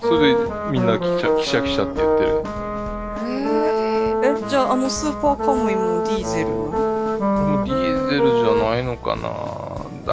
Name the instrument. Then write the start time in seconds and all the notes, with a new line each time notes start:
bassoon
0.01 A#3
0.48 G#3
0.75 F#3
0.99 F3
1.22 D#3
1.45 C#3
1.95 D#3
2.42 G#3
3.43 A3
4.39 G#3
5.37 A3
6.20 A2
6.70 A3
7.18 G3
7.67 C4
8.17 A#3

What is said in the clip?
それでみんな汽車、汽車汽車って言ってる。へえ、じゃああのスーパーカムイもディーゼルなんこれもディーゼルじゃないのかな。